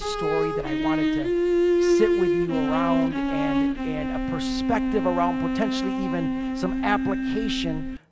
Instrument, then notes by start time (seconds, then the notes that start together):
viola
0.01 G#4
0.64 D#4
1.23 F4
2.48 C4
3.11 C#4
3.76 C4